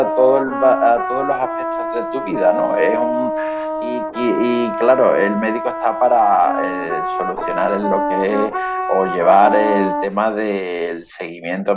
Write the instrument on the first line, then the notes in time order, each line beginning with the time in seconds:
trombone
0.00 D#4
0.49 C#4
0.97 F#4
1.42 E4
2.32 D#4
4.13 E4
6.43 C#4
6.89 F#4
7.39 E4
7.81 D4
8.27 C#4
8.53 F#4
9.19 E4
9.40 D4